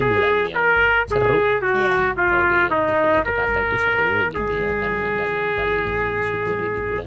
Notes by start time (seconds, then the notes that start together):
0.00 G#4
0.54 A#4
1.10 G#4
1.61 F#4
2.16 F4
2.70 D#4
3.24 A#4
4.34 G#4